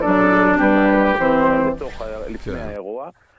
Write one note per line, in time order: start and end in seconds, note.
0.00 0.59 F#3
0.00 1.16 D4
0.00 0.57 A4
0.00 0.57 D5
0.57 1.16 G3
0.57 1.72 G4
0.57 1.17 B4
1.18 1.75 E3
1.18 1.76 C4
1.18 1.76 C5